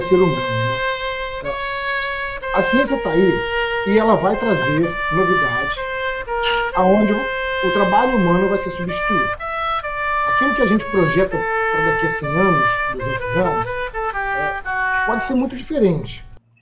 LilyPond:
\new Staff \with { instrumentName = "oboe" } { \time 4/4 \tempo 4 = 125 c''2. cis''4~ | cis''4 c''4 ais'2~ | ais'4 c''4 d''2 | c''4 ais'4 c''2~ |
c''2~ c''8 d''4 e''8~ | e''8 d''2 cis''4 a'8~ | a'4. d''4. c''8 b'8 | a'8 b'8 a'8 g'4 fis'4. | }